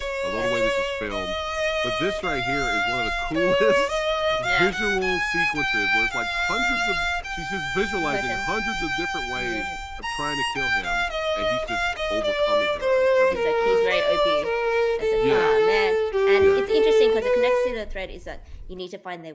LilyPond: \new Staff \with { instrumentName = "violin" } { \time 4/4 \tempo 4 = 108 cis''2 dis''2 | f''2 cis''4 dis''4 | f''8 fis''8 gis''4 g''4 f''4~ | f''4 g''2.~ |
g''2 ais''4 g''8 f''8 | dis''4 f''8 dis''8 d''4 c''4 | ais'4 d''4 ais'4 a'4~ | a'4 g'4 a'4 b'4 | }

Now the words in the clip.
I love the way this is filmed. But this right here is one of the coolest Yeah. visual sequences where it's like hundreds of she's just visualizing Versions. hundreds of different ways of trying to kill him and he's just overcoming her and every It's like he's very OP. It's like, Yeah. ah man. And Yeah. it's interesting because it connects to the thread is that you need to find their